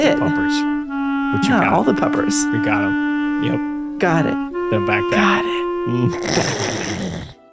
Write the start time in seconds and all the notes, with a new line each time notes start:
0.00 D4
0.86 C#4
1.77 D4
4.04 C#4
4.50 F4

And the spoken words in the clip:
Did. the puppers. What you Yeah, got? all the puppers. we got them. Yep. Got it. The backpack. Got it. Mm.